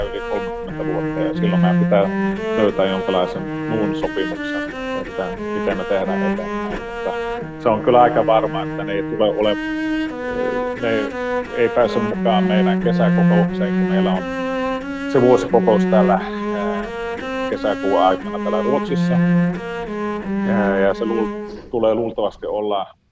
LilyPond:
\new Staff \with { instrumentName = "cello" } { \time 4/4 \tempo 4 = 89 ais4 dis4 f4 g8 a8 | ais4 dis4 dis'8 d'8 c'8 ais8 | gis8 ais8 g8 gis8 ais4 dis4~ | dis2 dis'4 b4 |
cis'8 b8 ais8 gis8 fis4 f4 | fis4 c'4 cis'4 fis4 | gis4 ais8 c'8 cis'4 gis4 | f4 ais8 gis8 g4 gis4 | }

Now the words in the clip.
yli 30 vuotta ja silloin meidän pitää löytää jonkinlaisen muun sopimuksen, että miten me tehdään eteenpäin. Mutta se on kyllä aika varma, että ne ei tule ole, ne ei pääse mukaan meidän kesäkokoukseen, kun meillä on se vuosikokous täällä kesäkuun aikana täällä Ruotsissa. Ja se tulee luultavasti olla